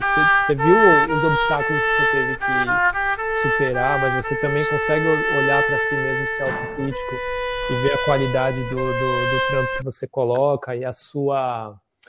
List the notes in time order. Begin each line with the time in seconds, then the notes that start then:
0.00 G4
0.58 A4
1.08 A#4
1.58 A4
2.40 G4
2.66 F4
2.93 G4
3.17 A4
3.73 G4
4.22 A4
6.91 B4
8.75 C5